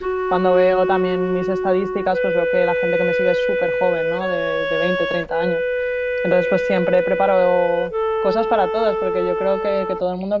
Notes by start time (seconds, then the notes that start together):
0.00 F#4
2.11 B4
4.20 C#5
5.28 B4
7.90 A4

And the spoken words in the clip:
Cuando veo también mis estadísticas, pues veo que la gente que me sigue es súper joven, ¿no? De, de 20, 30 años. Entonces, pues siempre preparo cosas para todos, porque yo creo que, que, todo el mundo